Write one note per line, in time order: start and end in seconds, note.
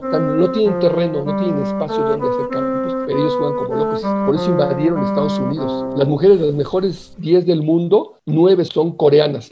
0.00 0.61 C4
0.64 1.24 F3
1.24 1.85 G3
1.87 2.17 A3
2.18 2.48 B3
2.48 3.09 C4
3.09 3.69 B3
3.69 3.99 A3
4.02 4.32 G3
4.33 4.93 F3
4.93 5.54 G3
5.55 6.16 C3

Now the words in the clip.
están, no tienen terreno, no tienen espacio donde hacer campos, pero ellos juegan como locos. Por eso invadieron Estados Unidos. Las mujeres, las mejores 10 del mundo, 9 son coreanas.